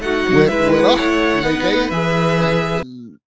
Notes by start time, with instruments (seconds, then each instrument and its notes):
0.00 cello A3, viola D#4, violin F#4 F#5
0.27 cello F#3
0.47 cello G#3, viola E4, violin B4 E5
0.73 violin F#5
0.97 cello A3, violin C#5
1.43 cello B3, viola D#4, violin B4
1.89 cello E3, viola G#4, violin E5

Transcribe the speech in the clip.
و... وراح لغاية ال... ال...